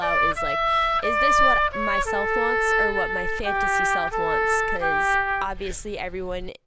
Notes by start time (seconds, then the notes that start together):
0.00 D5
0.36 E5
1.02 D5
1.72 C#5
2.05 A4
3.43 G4
4.11 A4
4.80 G4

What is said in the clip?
out is like is this what myself wants or what my fantasy self wants cuz obviously everyone